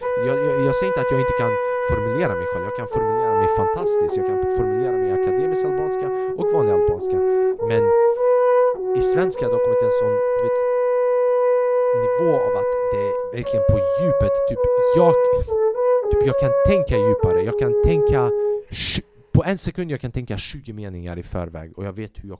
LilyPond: \new Staff \with { instrumentName = "horn" } { \time 4/4 \tempo 4 = 103 b'1~ | b'4 a'4. gis'8 fis'4~ | fis'2. gis'4 | fis'4 ais'4 b'4 fis'4 |
b'1~ | b'2. cis''4~ | cis''4 b'4. a'8 b'8 gis'8 | cis''4 b'8 a'8 gis'2 | }